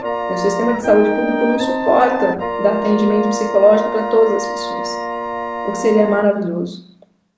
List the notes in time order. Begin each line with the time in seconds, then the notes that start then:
0.00 A#3 F4 D5 A#5
0.81 D#4 A#4 G5
1.20 D4
1.58 C4 C5 A5
2.37 A#3 F4 D5 A#5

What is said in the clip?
O sistema de saúde público não suporta dar atendimento psicológico para todas as pessoas, o que seria maravilhoso.